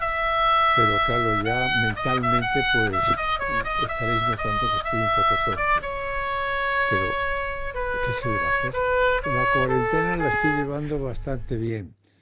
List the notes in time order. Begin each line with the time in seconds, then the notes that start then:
0.00 E5
1.44 F#5
1.96 D#5
2.22 E5
2.41 F#5
2.92 E5
3.16 D#5
3.39 C#5
3.64 D#5
3.88 E5
4.37 D#5
4.84 E5
5.56 D5
5.82 C#5
7.74 B4
8.21 C#5
8.73 B4
9.22 C#5
9.68 A4
10.19 G#4